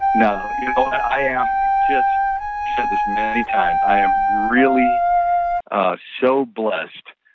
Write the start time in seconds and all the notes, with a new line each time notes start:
0.00 G5
0.25 G#5
1.33 G5
2.38 G#5
3.46 G5
4.54 F5